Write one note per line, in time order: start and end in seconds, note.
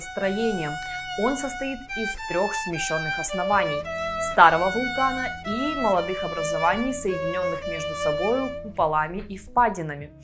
0.00 1.88 F#5
1.88 2.15 G5
2.17 2.72 A5
2.73 3.28 G5
3.29 3.83 D5
3.84 4.37 E5
4.37 5.44 F#5
5.44 5.96 E5
5.96 7.05 D5
7.08 7.61 C#5
7.61 8.70 D5